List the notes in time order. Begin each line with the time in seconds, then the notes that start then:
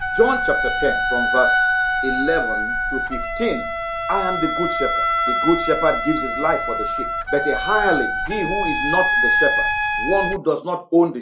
0.00 F#5
3.10 E5
7.26 F#5
8.29 G#5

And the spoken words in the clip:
John chapter 10 from verse 11 to 15. I am the good shepherd. The good shepherd gives his life for the sheep. But a hireling, he who is not the shepherd, one who does not own the